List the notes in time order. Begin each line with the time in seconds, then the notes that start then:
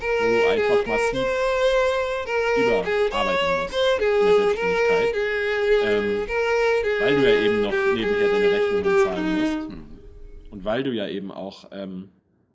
0.00 A#4
0.56 G#4
0.85 A#4
1.13 C5
2.25 A#4
2.84 G#4
3.11 C#5
3.71 C5
3.99 G#4
4.56 A#4
5.12 G#4
6.27 A#4
6.83 G#4
7.70 G4
8.01 G#4
8.83 G4
9.15 D#4